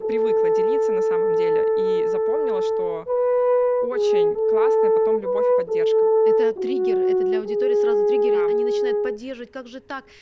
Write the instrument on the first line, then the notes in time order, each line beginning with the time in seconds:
horn
0.00 A4
3.06 B4
3.91 G#4
4.34 A4
5.22 B4
5.67 A4
6.56 F#4
7.44 G#4